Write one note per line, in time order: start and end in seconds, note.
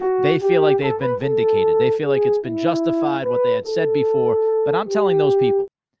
0.00 0.41 F#4
0.41 0.81 G4
0.82 1.00 A4
1.00 1.20 B4
1.21 2.02 A4
2.02 2.42 G#4
2.43 3.22 E4
3.22 3.62 B4
3.64 4.85 A4
4.85 5.66 G4